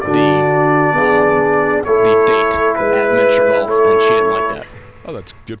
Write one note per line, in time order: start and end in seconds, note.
0.00 0.91 D3
0.00 1.86 D4
0.00 0.96 F#4
0.00 1.82 D5
0.91 1.82 B3
0.91 1.87 G#4
1.84 2.77 A3
1.84 4.59 E4
1.84 2.77 A4
1.84 2.75 C#5
2.75 3.65 G#3
2.75 3.66 B4
3.65 4.56 A3
3.65 4.57 A4
3.65 4.59 C#5